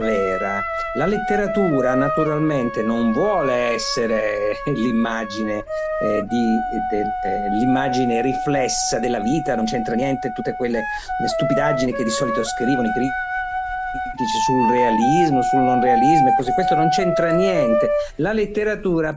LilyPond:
\new Staff \with { instrumentName = "flute" } { \time 4/4 \tempo 4 = 106 e''2 fis''8 e''8 dis''4 | cis''1~ | cis''2 dis''4 fis''4~ | fis''1~ |
fis''2. gis''8 fis''8 | e''4 cis''4 fis''2~ | fis''4 a''4. g''8 fis''4 | g''4 fis''4 e''4 d''4 | }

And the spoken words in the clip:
vera. La letteratura naturalmente non vuole essere l'immagine eh, di, de, de, l'immagine riflessa della vita, non c'entra niente tutte quelle stupidaggini che di solito scrivono i critici sul realismo, sul non realismo e così. Questo non c'entra niente. La letteratura